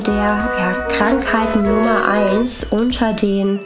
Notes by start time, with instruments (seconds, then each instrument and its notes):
0.00 bassoon B2, clarinet B3, oboe F#4, flute D#5
0.41 bassoon B3
0.83 bassoon A#3, clarinet C#4
1.05 flute E5
1.13 flute F#5
1.22 bassoon G#3, clarinet G#4, oboe B4, flute E5
1.64 bassoon A#3, clarinet F#4, oboe C#5
2.03 bassoon B3, oboe B4, flute D#5